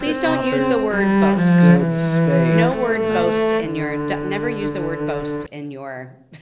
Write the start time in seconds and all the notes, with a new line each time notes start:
0.00 C4
0.93 G3
1.36 F3
1.80 E3
2.73 A3
3.63 D3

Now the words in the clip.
please It don't use the word boast. good space. No word boast in your never use the word boast in your